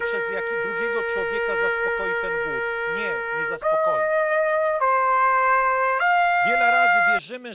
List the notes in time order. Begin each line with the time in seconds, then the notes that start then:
0.00 A#4
3.62 D#5
4.80 C5
5.99 F5